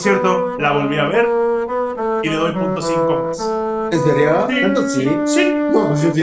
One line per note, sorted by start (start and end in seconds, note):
0.02 0.58 B3
0.58 1.12 G#3
1.12 1.67 A#3
1.67 1.95 B3
1.96 2.24 A3
2.25 2.53 G#3
2.53 2.80 F#3
2.80 3.36 E3
3.37 3.92 A3
3.92 4.48 B3
4.49 5.03 C#4
5.03 6.16 D4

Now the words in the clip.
cierto, la volví a ver y le doy punto 5 más. ¿En serio? ¿Tanto sí? Sí, No, pues yo sí